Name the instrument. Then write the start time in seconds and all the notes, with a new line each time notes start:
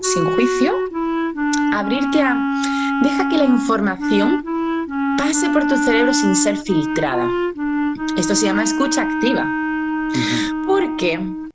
clarinet
0.00 F#4
0.90 E4
1.33 D4
1.78 C#4
3.97 D4
4.42 E4
4.86 C#4
5.30 D4
6.64 D#4
7.09 F4
7.54 D4
7.95 D#4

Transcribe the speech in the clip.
sin juicio, abrirte a... Deja que la información pase por tu cerebro sin ser filtrada. Esto se llama escucha activa. Porque